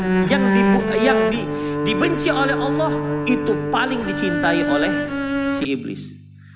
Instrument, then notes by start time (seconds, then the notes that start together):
cello
0.00 F#3
0.28 G3
0.80 A3
1.35 D3
4.03 D4
5.08 C#4